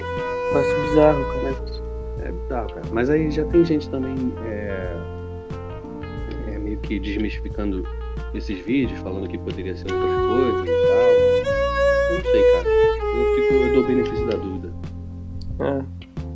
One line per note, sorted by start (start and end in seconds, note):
0.00 1.57 B4
1.57 9.86 A4
9.86 10.65 F#4
10.66 11.43 B4
11.43 12.22 C#5
12.24 12.63 B4
12.63 12.99 A4
12.99 14.57 G#4